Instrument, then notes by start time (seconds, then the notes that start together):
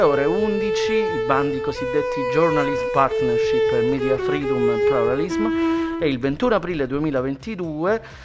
violin
0.00 A4
1.74 B4
3.09 A4
3.98 G#4
4.18 F#4
4.42 G#4
5.28 E4